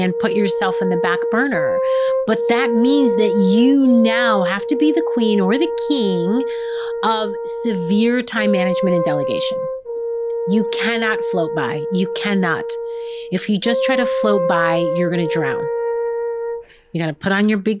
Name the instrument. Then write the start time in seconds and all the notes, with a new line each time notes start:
horn
0.00 A#4
1.51 C5
2.26 A#4
3.80 C5
4.57 A#4
8.35 C5
9.85 A#4
13.63 C5
15.13 A#4